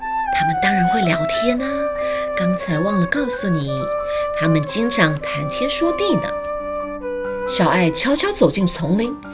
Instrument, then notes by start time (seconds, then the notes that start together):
flute
0.00 A5
0.26 G5
0.51 F#5
1.04 E5
1.57 D5
2.58 C#5
3.14 B4
3.37 C#5
3.66 D5
4.65 C#5
5.20 D5
7.00 B4